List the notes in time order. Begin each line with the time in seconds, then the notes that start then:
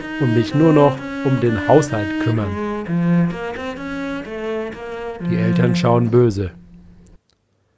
0.00 D#4
0.50 C4
0.98 C#4
1.46 D4
1.88 D#4
2.38 G#3
2.87 F3
3.30 A#3
3.56 C4
3.76 C#4
4.25 A3
4.73 A#3
5.19 F3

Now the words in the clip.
und mich nur noch um den Haushalt kümmern. Die Eltern schauen böse.